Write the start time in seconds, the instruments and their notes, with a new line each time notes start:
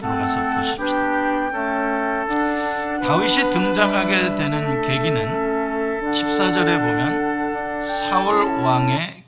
0.00 bassoon A3, clarinet C4, oboe A4, flute F#5
0.76 bassoon B3, clarinet D4, oboe G4, flute G5
1.51 clarinet A3, bassoon C#4, oboe A4
2.27 bassoon D4, clarinet D4, flute F#5
3.00 bassoon B3, oboe B4
3.76 bassoon G3, flute E5
4.50 bassoon A3, oboe A4
5.26 clarinet C#4
6.00 bassoon D3, clarinet D4, flute F#5
7.52 bassoon D4
7.87 flute G5
8.25 bassoon C#4, clarinet E4, flute A5